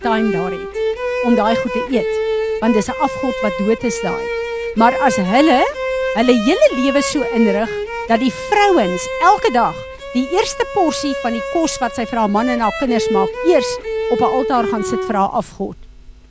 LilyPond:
\new Staff \with { instrumentName = "violin" } { \time 4/4 \tempo 4 = 126 g'4. a'8 b'4 c''8 b'8 | a'4. b'8 c''2 | ais'2 c''4 cis''4 | c''4 dis''4 cis''4 ais'4 |
gis'8 ais'8 c''2.~ | c''4 cis''2.~ | cis''2 d''8 e''8 a'4 | b'4 a'4. g'8 fis'4 | }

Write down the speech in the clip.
time daar het om daai goed te eet, want dis 'n afgod wat dood is daai. Maar as hulle hulle hele lewe so inrig dat die vrouens elke dag die eerste porsie van die kos wat sy vir haar man en haar kinders maak, eers op 'n altaar gaan sit vir haar afgod.